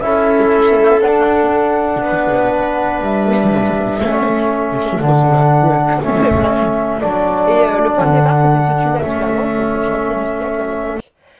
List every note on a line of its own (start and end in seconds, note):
0.00 1.01 C#4
0.00 1.02 E4
0.00 2.03 A4
0.00 1.00 E5
1.00 2.00 D4
1.00 4.03 D4
1.00 3.00 F#5
2.00 3.00 B3
2.00 4.00 B4
3.01 4.01 G3
3.01 5.01 E5
4.00 4.99 A3
4.00 5.01 C#4
4.00 11.00 A4
4.99 5.99 D3
4.99 6.01 D4
4.99 6.01 F#5
6.01 7.01 A3
6.01 7.01 C#4
6.01 7.00 E5
7.00 8.01 F#3
7.00 9.01 D4
7.00 7.98 D5
7.98 9.01 D3
7.98 8.98 F#5
8.98 11.00 A3
8.98 11.00 C#4
8.98 10.98 E5